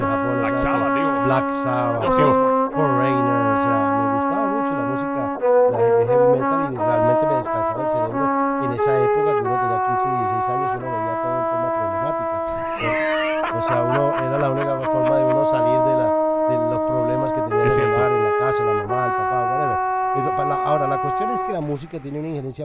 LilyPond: \new Staff \with { instrumentName = "trombone" } { \time 4/4 \tempo 4 = 89 cis'2. c'4 | cis'1 | b8 ais8 b8 cis'8 dis'4 e'8 dis'8 | cis'4 gis'4 fis'2 |
e'2. dis'4 | e'2 dis'2~ | dis'2 gis'2 | fis'1 | }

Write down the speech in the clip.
el Japón. o Black sea, Sabbath, dijo. Black Sabbath, For-. Foreigner, o sea, me gustaba mucho la música, la he- heavy metal y realmente me descansaba el cerebro en esa época que uno tenía 15, 16 años y uno veía todo en forma problemática. Por- o sea, uno era la única forma de uno salir de la de los problemas que tenían en el hogar, en la casa, la mamá, el papá, whatever. Ahora, la cuestión es que la música tiene una injerencia